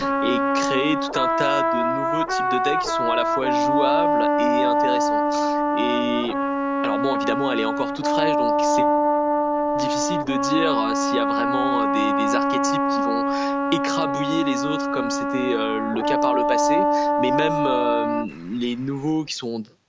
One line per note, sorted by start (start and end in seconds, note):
0.00 1.13 C#4
1.13 2.28 E4
2.28 2.85 F#4
2.86 3.42 E4
3.42 6.28 D4
6.29 8.00 C#4
8.00 10.26 D4
10.26 15.98 C#4
15.99 18.28 D4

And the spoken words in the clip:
et créé tout un tas de nouveaux types de decks qui sont à la fois jouables et intéressants. Et alors bon, évidemment, elle est encore toute fraîche, donc c'est difficile de dire euh, s'il y a vraiment des, des, archétypes qui vont écrabouiller les autres comme c'était euh, le cas par le passé, mais même euh, les nouveaux qui sont